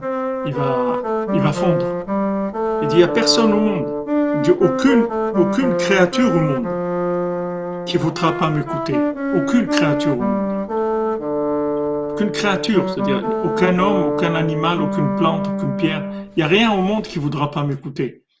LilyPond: \new Staff \with { instrumentName = "bassoon" } { \time 4/4 \tempo 4 = 118 c'4 b4 a8 g8 f4 | g4 a4 d2 | d'4 c'8 ais8 a8 g8 f4 | c'4 f2. |
f'4 e'8 d'8 cis'4 d'4 | g4 a4 d2~ | d4 fis8 g8 a4 d4~ | d4 g2. | }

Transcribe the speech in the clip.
il va, il va fondre. Il dit, il n'y a personne au monde, aucune, aucune créature au monde qui voudra pas m'écouter. Aucune créature au monde. Aucune créature, c'est-à-dire aucun homme, aucun animal, aucune plante, aucune pierre. Il n'y a rien au monde qui voudra pas m'écouter.